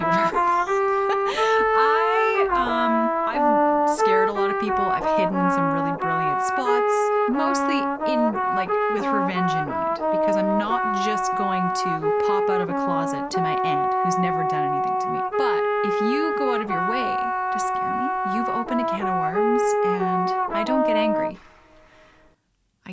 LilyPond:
\new Staff \with { instrumentName = "trombone" } { \time 4/4 \tempo 4 = 90 e'8 f'8 g'4 a'4. g'16 f'16 | e'4 d'4 a'8 g'8 fis'8 dis'8 | cis'4 fis'4 gis'4 cis'4 | dis'8 fis'8 gis'8 cis'8 fis'8 e'8 dis'4 |
fis'2 gis'4 cis'4 | fis'2. gis'4~ | gis'4 fis'2. | e'8 fis'8 gis'4 fis'8. e'16 dis'4 | }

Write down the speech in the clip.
you've ever pulled? I um I've scared a lot of people. I've hidden in some really brilliant spots, mostly in like with revenge in mind because I'm not just going to pop out of a closet to my aunt who's never done anything to me. But if you go out of your way to scare me, you've opened a can of worms and I don't get angry. I